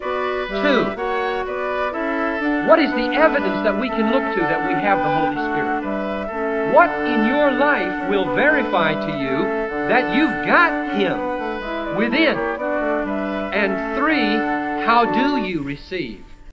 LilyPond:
<<
  \new Staff \with { instrumentName = "flute" } { \time 4/4 \tempo 4 = 124 d''4 e''4 fis''4 d''4 | e''4 fis''2 e''4~ | e''4 fis''4 g''4 fis''4 | e''2 fis''2~ |
fis''2 e''2 | fis''1 | e''8 d''8 cis''4 d''4 e''4~ | e''4 fis''2 a''4 | }
  \new Staff \with { instrumentName = "oboe" } { \time 4/4 b'2 cis''4 b'4 | a'2 b'2 | a'2 b'4 fis'4 | b'4 a'2.~ |
a'4 b'2 a'4~ | a'2. b'4~ | b'4 a'8 g'8 fis'4 b'4 | a'1 | }
  \new Staff \with { instrumentName = "clarinet" } { \time 4/4 fis'4 g'4 fis'2 | e'4 d'2. | cis'4 d'2.~ | d'4 cis'4 d'2~ |
d'2. cis'4 | d'1 | e'2 d'2 | cis'4 d'2 fis'4 | }
  \new Staff \with { instrumentName = "bassoon" } { \time 4/4 b4 g4 ais4 b4 | cis'4 d'8 cis'8 b8 a8 g4 | a4 d'8 cis'8 b4 a4 | g4 a4 d2 |
d'8 cis'8 b8 a8 g4 a4 | d2 d'8 cis'8 b8 a8 | gis4 a8 ais8 b8 a8 g4 | a4 d2 d'4 | }
>>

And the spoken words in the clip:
Two, what is the evidence that we can look to that we have the Holy Spirit? What in your life will verify to you that you've got Him within? And three, how do you receive